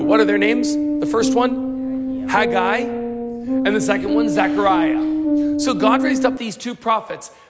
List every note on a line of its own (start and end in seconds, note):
0.00 1.15 D4
1.20 2.33 C4
2.33 3.46 A#3
3.46 4.03 C4
4.06 4.64 D4
4.65 5.23 D#4
5.23 5.78 D4
5.78 6.36 C4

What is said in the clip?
What are their names? The first one? Haggai. And the second one, Zechariah. So God raised up these two prophets.